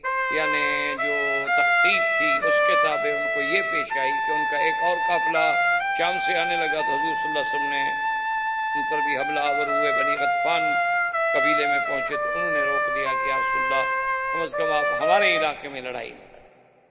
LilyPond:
\new Staff \with { instrumentName = "trumpet" } { \time 4/4 \tempo 4 = 124 c''2 e''4 f''4 | e''4 d''4 e''2 | a''2. f''4 | g''2 a''2~ |
a''2. g''8 f''8 | e''4 f''2 e''4 | f''8 e''8 d''2 c''4~ | c''2 d''4 dis''4 | }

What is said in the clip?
یعنی جو تختیب تھی، اس کے تابع ان کو یہ پیش آئی کہ ان کا ایک اور قافلہ شام سے آنے لگا تو حضور صلی اللہ علیہ وسلم نے ان پر بھی حملہ آور ہوئے بنی غطفان قبیلے میں پہنچے تو انہوں نے روک دیا کہ رسول اللہ، کم از کم آپ ہمارے علاقے میں لڑائی نہ لڑیں